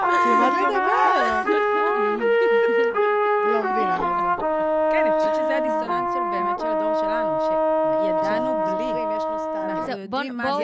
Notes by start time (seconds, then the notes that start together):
0.02 F4
0.73 F#4
1.45 G#4
2.19 A#4
2.94 G#4
3.63 F#4
4.01 F4
4.40 D#4
5.87 F4
6.59 D#4